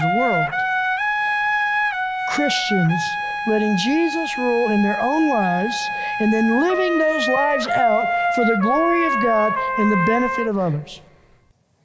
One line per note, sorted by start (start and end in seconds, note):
0.00 0.48 F5
0.51 0.97 F#5
0.97 1.92 G#5
1.92 2.87 F#5
2.88 6.68 G#5
6.68 7.64 D#5
7.67 8.60 F5
8.60 9.55 C#5
9.55 10.51 C5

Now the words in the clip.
the world. Christians letting Jesus rule in their own lives and then living those lives out for the glory of God and the benefit of others.